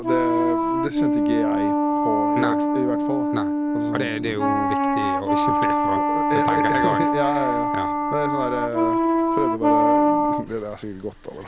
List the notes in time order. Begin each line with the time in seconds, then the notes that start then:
0.00 E4
0.87 D4
4.34 C#4
5.21 D4
8.70 E4
9.58 D4